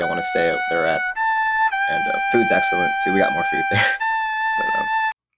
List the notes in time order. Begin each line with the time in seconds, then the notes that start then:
0.00 F#5
1.15 A5
1.71 G5
3.99 A5